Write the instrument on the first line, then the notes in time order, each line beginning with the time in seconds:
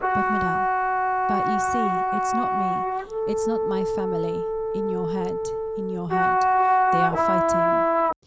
trombone
0.01 F#4
3.06 A4
6.10 F#4
7.14 E4